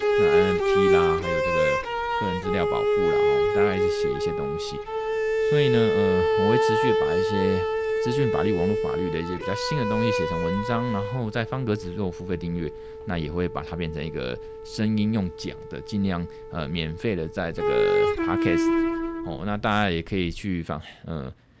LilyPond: \new Staff \with { instrumentName = "violin" } { \time 4/4 \tempo 4 = 99 gis'4 g'4 c''4 ais'4 | gis'1 | a'1~ | a'2.~ a'8 b'8~ |
b'2~ b'8 a'4.~ | a'1~ | a'1~ | a'4 gis'4 e'2 | }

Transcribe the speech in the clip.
那 NFT 啦，还有这个 个人资料保护啦，哦，大概是写一些东西。所以呢，呃，我会持续把一些资讯法律、网络法律的一些比较新的东西写成文章，然后在方格子做付费订阅，那也会把它变成一个声音用讲的，尽量呃免费的在这个 Podcast 哦，那大家也可以去放，呃，